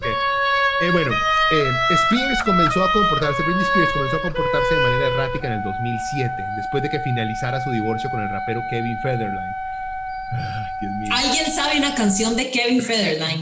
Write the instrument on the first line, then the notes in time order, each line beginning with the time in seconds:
oboe
0.01 C#5
1.09 D#5
1.62 E5
2.15 F#5
2.45 E5
2.69 D#5
3.22 C#5
4.34 B4
5.40 F#5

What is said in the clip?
Eh, bueno, eh, Spears comenzó a comportarse, Britney Spears comenzó a comportarse de manera errática en el 2007, después de que finalizara su divorcio con el rapero Kevin Federline. ¿Alguien sabe una canción de Kevin Federline?